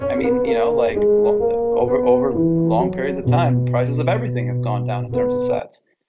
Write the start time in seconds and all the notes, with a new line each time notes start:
0.00 C#4
0.23 B3
0.46 A#3
0.95 G#3
1.40 A#3
1.86 B3
2.34 E3
2.77 F#3
3.25 B2
5.13 B3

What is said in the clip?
I mean, you know, like lo- over over long periods of time, prices of everything have gone down in terms of Sats,